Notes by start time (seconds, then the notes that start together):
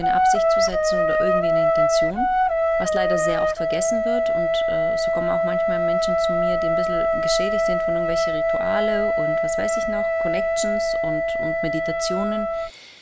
0.00 F#5
0.34 E5
0.71 D#5
1.41 E5
2.14 F#5
2.48 E5
2.84 D#5
3.56 E5